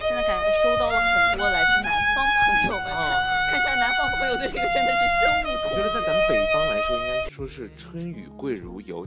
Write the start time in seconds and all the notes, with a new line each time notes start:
0.00 D#5
0.89 F5
1.38 F#5
1.83 G#5
2.70 F#5
4.56 F5
5.44 D#5